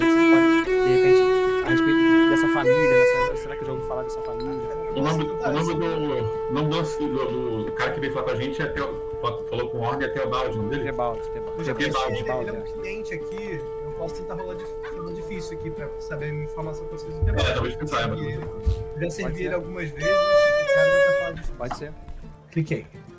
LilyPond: \new Staff \with { instrumentName = "violin" } { \time 4/4 \tempo 4 = 90 e'4 fis'4. e'4. | b'4 a'2.~ | a'1~ | a'1~ |
a'1~ | a'1~ | a'1~ | a'2 d''4 cis''4 | }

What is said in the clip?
Aí vocês podem, de repente, a respeito dessa família, né? Será que eu já ouvi falar dessa família? O nome, o nome do. O nome do, do, do cara que veio falar com a gente é Teo, falou com ordem é Teobaldi, o nome dele? Eu já Tebaldi, conheci ele, ele é um é. cliente aqui. Eu posso tentar rolar fazer difícil aqui pra saber a informação que vocês não É, talvez saiba. Eu já servi ser. ele algumas vezes, eu quero tentar falar difícil. Pode ser. Cliquei.